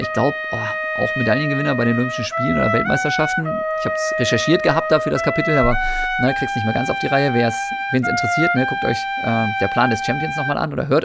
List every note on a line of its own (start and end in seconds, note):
0.01 2.30 D#5
2.30 2.84 E5
2.84 3.42 F#5
3.44 5.14 D#5
5.14 5.71 E5
5.71 6.27 F#5
6.27 7.99 G5
8.02 8.56 F5
8.56 10.56 G5